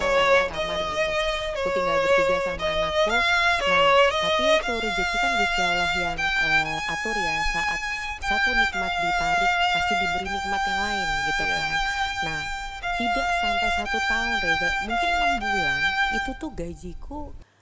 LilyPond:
\new Staff \with { instrumentName = "violin" } { \time 4/4 \tempo 4 = 117 cis''4 dis''2 cis''4~ | cis''4 dis''4 f''4 cis''4 | dis''4 f''2. | g''4 gis''2. |
g''4 f''2. | g''1~ | g''4 f''2 g''4~ | g''4 f''4 g''2 | }